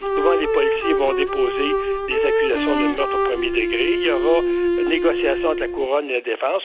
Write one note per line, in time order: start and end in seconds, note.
0.01 0.43 G4
0.43 0.81 A4
0.81 1.02 G4
1.07 1.27 F#4
1.27 2.11 G4
2.11 2.53 A4
2.53 2.95 D4
2.97 3.34 G4
3.34 5.85 F4